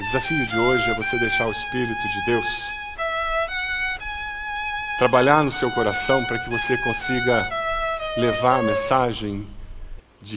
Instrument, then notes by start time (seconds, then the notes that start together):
violin
0.00 A5
0.23 G5
0.49 F5
1.00 G5
1.46 G#5
2.97 E5
3.48 F#5
4.00 G#5
5.52 F#5
6.50 G#5
7.00 F#5
7.50 E5
7.99 D#5
8.49 C#5